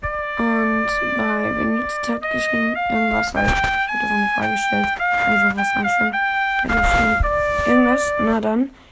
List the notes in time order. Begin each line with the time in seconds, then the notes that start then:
0.02 D5
2.21 D#5
2.75 F5
3.35 G5
3.87 G#5
4.42 G5
4.98 F5
5.56 G5
5.83 F5
6.12 G5
6.68 F5
7.22 D5